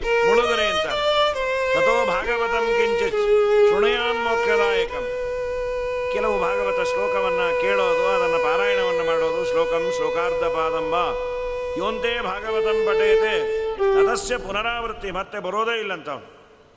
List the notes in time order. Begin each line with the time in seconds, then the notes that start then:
0.02 A#4
0.42 D#5
0.90 D5
1.34 C5
2.24 A#4
3.10 G#4
3.99 A#4
4.88 B4
12.46 A4
13.77 G4